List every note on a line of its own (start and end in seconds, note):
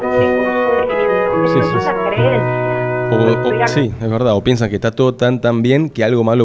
0.00 0.43 B3
0.00 0.65 B3
0.00 0.43 F#4
0.00 0.87 D#5
0.44 0.88 F#4
0.44 1.72 B4
0.65 0.87 A#3
0.87 1.07 G#3
0.87 1.74 G#4
0.87 1.07 E5
1.07 1.29 F#3
1.07 1.29 D#5
1.31 1.70 E3
1.31 2.16 C#5
1.70 2.13 F#3
1.70 1.95 F#4
1.70 2.15 A#4
1.95 2.16 E4
2.16 3.88 B2
2.16 3.89 D#4
2.16 3.89 F#4
2.16 3.88 B4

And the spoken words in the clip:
tengo un sufrimiento. Eso es una creencia. O, sí, es verdad, o piensan que está todo tan tan bien que algo malo